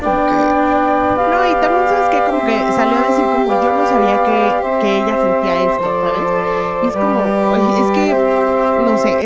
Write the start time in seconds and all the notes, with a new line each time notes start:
0.00 B3 D4 D5 G5
1.16 G4 F5
2.30 C4 C5 E5
3.46 B3 D5 F5
4.61 C4 C5 E5
5.78 F3 A4 D5
6.92 G3 G4 B4
8.06 C4 C5 E5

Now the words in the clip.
como que... No, y también sabes que como que salió a decir como yo no sabía que, que ella sentía esto, ¿sabes? Y es como, es que, no sé,